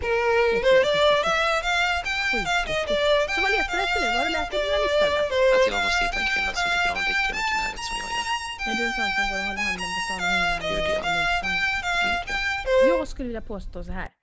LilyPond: \new Staff \with { instrumentName = "violin" } { \time 4/4 \tempo 4 = 147 ais'4. c''8 d''4 e''4 | f''4 g''4 f''8 dis''8 d''4 | g''4 f''2 d''4~ | d''4 c''4 f''4 g''4 |
f''4 g''4 a''4 ais''4~ | ais''4 g''2~ g''8 gis''8 | ais''4 f''4 dis''4 f''4 | g''4 f''4 g''4 c''4 | }